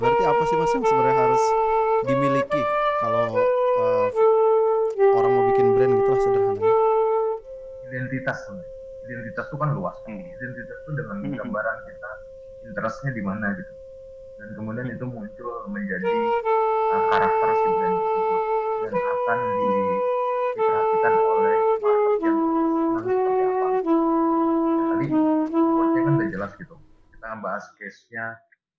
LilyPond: \new Staff \with { instrumentName = "saxophone" } { \time 4/4 \tempo 4 = 73 ais'4 a'4. cis''8 d''4 | b'4 a'4 g'2 | a'4 c''2.~ | c''1~ |
c''2.~ c''8 ais'8 | a'2. b'4~ | b'4 a'4. gis'8 e'4 | fis'4 e'4. dis'8 e'4 | }